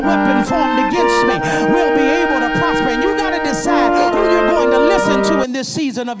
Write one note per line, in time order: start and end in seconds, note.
0.00 0.44 G3
0.00 0.46 D4
0.00 0.46 A#4
0.00 0.45 G5
0.44 0.90 C4
0.44 0.92 D#4
0.44 0.92 C5
0.44 0.91 A5
0.91 1.36 A#3
0.91 1.37 F4
0.91 1.39 D5
0.91 1.26 A#5
1.26 3.65 G5
1.36 3.18 D#3
1.36 3.64 D#4
1.36 4.12 A#4
3.19 3.63 D#4
3.63 4.09 D4
3.63 5.01 F4
3.63 4.11 F5
4.10 4.55 A3
4.10 4.54 C5
4.10 4.56 D#5
4.54 5.00 A#3
4.54 5.44 A#4
4.54 5.01 D5
5.00 5.44 G3
5.00 5.44 G4
5.00 5.44 D#5